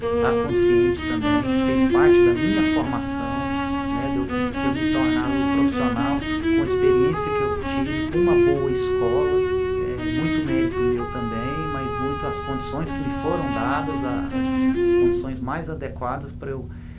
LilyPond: \new Staff \with { instrumentName = "viola" } { \time 4/4 \tempo 4 = 126 ais4 f'4 dis'8 d'8 c'4 | f'4 dis'4 cis'2~ | cis'4 b8 cis'8 dis'4 cis'4 | b8 cis'8 dis'8 e'8 fis'4 gis'4 |
cis'8 dis'8 f'4 fis'2~ | fis'4 dis'4 e'8 fis'8 gis'4~ | gis'2. cis'4~ | cis'2 c'4 f'4 | }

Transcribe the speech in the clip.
à Consciente também, que fez parte da minha formação, né? De eu, de eu me tornar o profissional com a experiência que eu tive, com uma boa escola. É muito mérito meu também, mas muito as condições que me foram dadas, as, as condições mais adequadas para eu